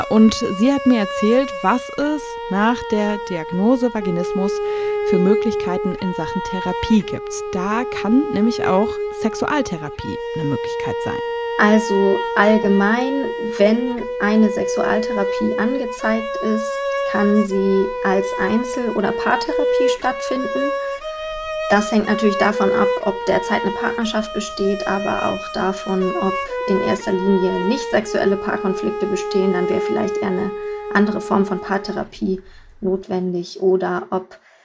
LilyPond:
\new Staff \with { instrumentName = "violin" } { \time 4/4 \tempo 4 = 60 cis''2 ais'2 | gis'2 ais'4 gis'4~ | gis'2 ais'2~ | ais'2 b'2 |
cis''4. b'4. ais'8 b'8 | cis''4 dis''4 cis''8 b'8 ais'4 | dis''2 cis''8 b'8 ais'4 | gis'1 | }